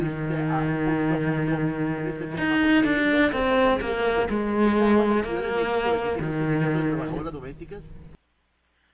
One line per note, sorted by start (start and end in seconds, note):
0.00 2.37 D#3
2.37 2.84 D#4
2.84 3.32 D4
3.32 3.79 C4
3.80 4.28 A#3
4.29 5.23 G#3
5.23 6.19 A#3
6.19 7.15 D#3